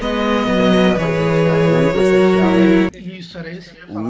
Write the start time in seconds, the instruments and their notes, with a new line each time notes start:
0.00 cello G#3, viola B3, violin B4 D#5
0.47 cello F#3
0.97 cello E3, viola G#4, violin C#5
1.93 cello F#3, viola F#4, violin A#4
2.41 viola E4